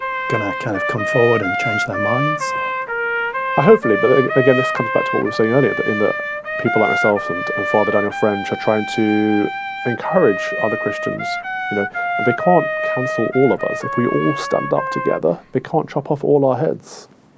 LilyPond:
\new Staff \with { instrumentName = "trumpet" } { \time 4/4 \tempo 4 = 126 c''4. d''8 dis''4 f''4 | d''4 c''4 ais'4 c''4 | d''4 dis''4 c''4 d''4~ | d''4. dis''8 f''4 d''4~ |
d''4 g''2.~ | g''4 dis''2~ dis''8 f''8 | fis''4 f''4 dis''2 | f''8 dis''8 cis''2 c''4 | }